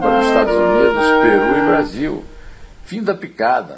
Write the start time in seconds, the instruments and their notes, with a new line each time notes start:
0.00 bassoon A3, clarinet C4, oboe C5, flute F5
0.24 flute D#5
0.45 bassoon A#3, clarinet F4, oboe A#4, flute D5
0.92 bassoon D#3, clarinet D#4, flute G5
1.42 clarinet D4